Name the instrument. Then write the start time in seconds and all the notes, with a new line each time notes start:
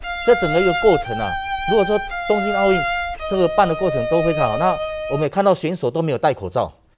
violin
0.02 F5
1.03 G5
2.10 F5
3.19 D#5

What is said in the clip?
这整个一个过程啊，如果说东京奥运这个办的过程都非常好，那我们也看到选手都没有戴口罩，